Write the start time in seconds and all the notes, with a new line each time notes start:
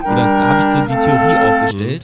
0.00 G3 D4 A#4 G5
0.86 A3 C4 A4 F5